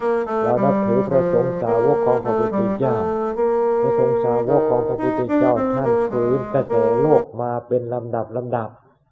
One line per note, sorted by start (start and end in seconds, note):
0.00 0.25 A#3
0.25 0.53 A3
0.56 1.09 G3
1.09 1.64 F3
1.65 2.21 A#3
2.24 2.50 A3
2.50 2.78 G3
2.81 3.35 A3
3.35 4.45 A#3
4.45 4.97 D#3
4.97 5.24 D#4
5.28 5.54 D4
5.54 5.82 C4
5.83 6.09 A#3
6.09 6.64 G#3
6.68 7.24 A#3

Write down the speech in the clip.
เรานับถือพระสงฆ์สาวกของพระพุทธเจ้าพระสงฆ์สาวกของพระพุทธเจ้าท่านฝืนกระแสโลกมาเป็นลำดับลำดับ